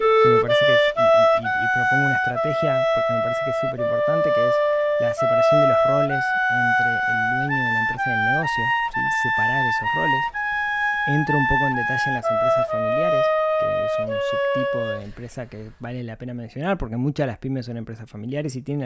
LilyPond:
\new Staff \with { instrumentName = "clarinet" } { \time 4/4 \tempo 4 = 128 a'4 d''4 e''4 fis''4~ | fis''4 e''2. | d''2. e''4~ | e''4 fis''2. |
a''4 g''4 ais''4 a''4~ | a''4 ais''4 gis''2 | a''4 gis''4 e''4 dis''4~ | dis''2 cis''2 | }